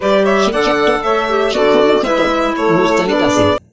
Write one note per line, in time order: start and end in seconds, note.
0.00 0.52 G3
0.00 0.52 G4
0.00 0.23 B4
0.00 0.25 D5
0.23 0.49 C#5
0.23 0.50 E5
0.51 1.03 D3
0.51 1.29 A4
0.51 1.02 D5
0.51 1.03 F#5
1.03 1.54 A3
1.03 1.54 C#5
1.03 1.53 E5
1.29 1.51 G4
1.51 2.02 D3
1.51 2.03 F#4
1.51 2.03 A4
1.51 2.03 D5
2.02 2.53 G#3
2.02 3.04 E4
2.02 2.54 B4
2.02 2.54 E5
2.56 3.08 A3
2.56 3.32 A4
2.56 3.07 C#5
3.04 3.58 B3
3.04 3.56 D4
3.04 3.58 D5
3.32 3.57 G#4